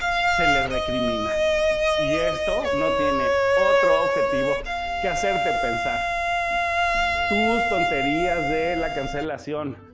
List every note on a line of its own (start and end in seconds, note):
0.00 0.66 F5
0.70 2.64 D#5
2.64 4.62 C#5
4.65 9.25 F5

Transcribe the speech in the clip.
se le recrimina. Y esto no tiene otro objetivo que hacerte pensar. Tus tonterías de la cancelación